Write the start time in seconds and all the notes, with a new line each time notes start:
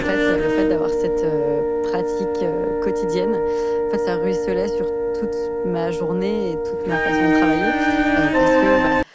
0.00 A#3 D4 A#4 F5
0.39 D#4
0.75 D4
6.88 D#4 G5
7.62 D4
8.32 C4 C5 A5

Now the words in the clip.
fait, le fait d'avoir cette pratique quotidienne, en fait, ça ruisselait sur toute ma journée et toute ma façon de travailler euh, parce que bah,